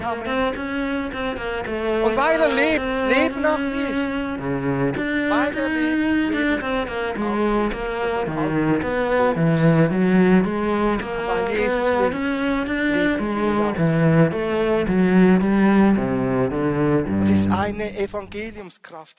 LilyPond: \new Staff \with { instrumentName = "cello" } { \time 4/4 \tempo 4 = 109 ais8 c'8 cis'4 c'8 ais8 a4 | ais4 c'4 cis'2 | cis4 d'4 dis'4. d'8 | c'8 ais8 gis4 ais4 dis4 |
b4 e4 fis4 gis4 | ais4 b4 cis'4 d'4 | gis4 e4 a4 fis4 | g4 c4 d4 g,4 | }